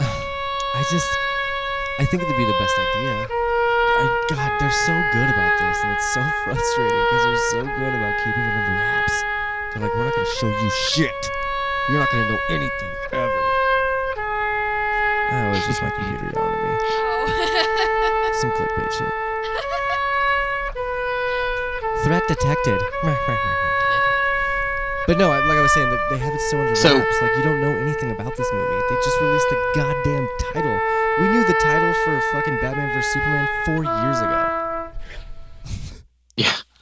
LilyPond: \new Staff \with { instrumentName = "oboe" } { \time 4/4 \tempo 4 = 55 cis''2 c''4 ais'4 | gis'2 ais'4 gis'4~ | gis'4 ais'8 c''8 cis''2 | c''4 gis'2 a'4~ |
a'2 cis''4 b'4 | a'8 b'8 cis''2 d''4 | a'2 b'2 | a'2 gis'4 e'4 | }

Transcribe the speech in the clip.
I just, I think it'd be the best idea. I God, they're so good about this, and it's so frustrating because they're so good about keeping it under wraps. They're like, we're not going to show you shit. You're not going to know anything ever. What the fuck was that? Oh, it was just my computer yelling at me. Oh. Some clickbait shit. Threat detected. But no, I- like I was saying, that they have it so under So- wraps. like you don't know anything about this movie. They just released the goddamn title. We knew the title for fucking Batman vs Superman four years ago. Yeah.